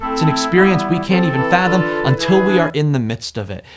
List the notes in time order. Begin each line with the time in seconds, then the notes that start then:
0.00 A3 C4 E4 A4
0.51 G3 B3 E4
1.07 F3 C4 A4
1.35 E3
1.63 D3 F4 B4
2.14 E3 E4 G#4
2.43 D4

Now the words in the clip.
It's an experience we can't even fathom until we are in the midst of it.